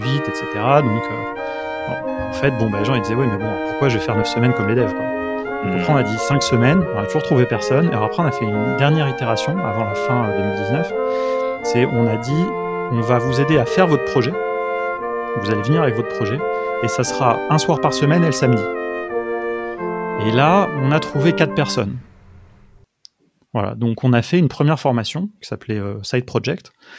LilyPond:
<<
  \new Staff \with { instrumentName = "trumpet" } { \time 4/4 \tempo 4 = 88 dis''4 f''4 g''4 gis''4~ | gis''4 g''4 f''4 dis''4 | f''2 dis''2 | f''4 g''4 f''4 g''4 |
f''2. d''4 | dis''4 f''4 d''4. dis''8 | f''4 g''4 dis''4 f''8 dis''8 | d''4 c''4 d''8 c''8 ais'8 c''8 | }
  \new Staff \with { instrumentName = "horn" } { \time 4/4 ais'2. c''4 | ais'2.~ ais'8 gis'8~ | gis'4 cis''2 c''8 ais'8 | gis'4 ais'8 c''8 cis''8 d''8 dis''8 d''8 |
c''4 ais'4 a'4 ais'4~ | ais'4 c''4 ais'2 | c''4 g'2 f'4~ | f'4. dis'8 d'2 | }
  \new Staff \with { instrumentName = "trombone" } { \time 4/4 g'4 f'4 dis'2 | f'4 dis'4 d'8 cis'8 dis'4 | cis'8 dis'8 f'4 ais'4 gis'8 fis'8 | f'8 dis'8 cis'8 dis'8 f'4 ais4 |
c'4 d'8 dis'8 f'2 | g'4 f'2 g'4 | f'4 d'4 c'2 | ais4 a2 g4 | }
  \new Staff \with { instrumentName = "tuba" } { \time 4/4 dis'4 d'4 cis'4 c'4 | d'4 dis'4 ais4 c'4 | cis'8 c'8 ais8 gis8 fis4 gis4 | cis'8 c'8 ais4. gis8 g4 |
a4 ais4 f4 ais4 | a8 g8 a4 ais4 a8 g8 | a4 b4 c'4 a4 | ais4 f4 fis4 g4 | }
>>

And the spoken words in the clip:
vite, etc. Donc euh, en fait, bon, bah, les gens ils disaient, oui, mais bon, alors pourquoi je vais faire neuf semaines comme les devs, quoi? Donc après, on a mmh. dit cinq semaines, on a toujours trouvé personne. Et après, on a fait une dernière itération avant la fin 2019. C'est, on a dit, on va vous aider à faire votre projet. Vous allez venir avec votre projet. Et ça sera un soir par semaine et le samedi. Et là, on a trouvé quatre personnes. Voilà, donc on a fait une première formation qui s'appelait euh, Side Project.